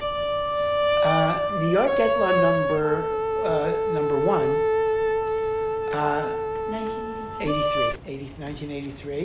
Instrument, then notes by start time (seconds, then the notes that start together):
violin
0.00 D5
1.87 C#5
2.80 A4
7.46 D5